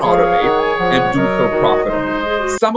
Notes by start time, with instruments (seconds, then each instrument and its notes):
0.00 bassoon F3, clarinet G#4, oboe C#5
0.07 flute F5
0.39 bassoon D#3, flute F#5
0.59 flute G#5
0.77 bassoon F3, flute F#5
1.15 bassoon F#3, clarinet A#4, flute D#5
1.48 bassoon D#3, clarinet F#4
1.87 bassoon G#3, clarinet D#4, oboe C5
2.25 clarinet G#4
2.39 clarinet F#4